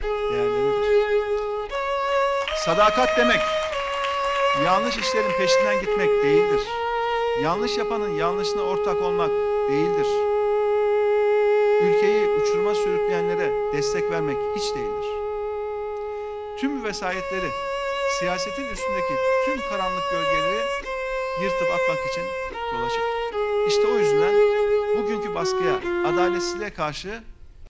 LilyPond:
\new Staff \with { instrumentName = "violin" } { \time 4/4 \tempo 4 = 72 gis'2 cis''4 dis''4~ | dis''8 cis''4. c''4 gis'4 | ais'4 gis'2.~ | gis'1~ |
gis'1~ | gis'8 cis''2 c''4 cis''8~ | cis''4 c''2 ais'4 | gis'2~ gis'8 fis'8 f'4 | }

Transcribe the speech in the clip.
değerleredir. Sadakat demek yanlış işlerin peşinden gitmek değildir. Yanlış yapanın yanlışına ortak olmak değildir. Ülkeyi uçuruma sürükleyenlere destek vermek hiç değildir. Tüm vesayetleri, siyasetin üstündeki tüm karanlık gölgeleri yırtıp atmak için yola çıktık. İşte o yüzden bugünkü baskıya, adaletsizliğe karşı